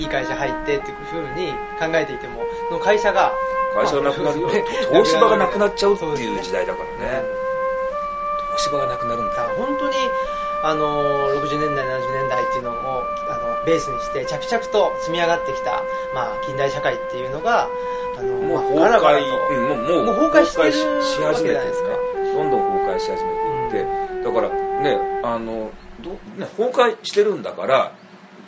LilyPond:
\new Staff \with { instrumentName = "flute" } { \time 4/4 \tempo 4 = 76 dis'4 gis'2 ais'4 | c''4 ais'4 c''4 ais'4~ | ais'4 c''4 d''2 | c''4 d''2 c''4 |
d''2 c''2~ | c''2 b'4 g'4 | c''4 d''4 c''4 b'4 | g'4 a'4 g'8 fis'8 g'4 | }